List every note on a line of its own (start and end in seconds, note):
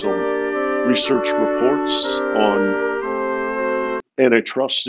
0.00 0.53 A#3
0.00 3.00 D4
0.00 1.00 G4
0.00 1.01 D5
0.53 0.99 C4
0.99 1.99 D4
0.99 2.01 F#4
0.99 2.03 A4
2.01 2.50 C4
2.01 3.52 G4
2.01 3.01 A#4
2.50 3.00 A#3
3.00 4.00 A3
3.00 4.00 C4
3.00 4.00 C5
3.53 4.00 F#4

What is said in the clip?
some research reports on antitrust